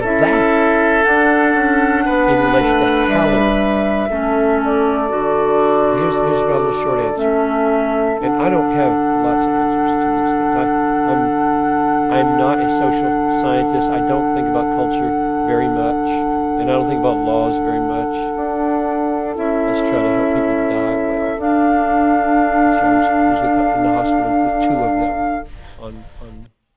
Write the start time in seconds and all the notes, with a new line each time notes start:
0.00 C#4 E4 A4 E5
1.03 D4 F#5
1.54 C#4
2.05 B3 B4
2.58 A3
3.07 G3 E5
4.09 A3 C#4 A4
4.64 D5
5.08 D3 F#4
7.15 A3 C#4 E5
8.17 D3 D4 F#5
18.35 D4
19.35 C#4 E4 E5
21.37 D4 F5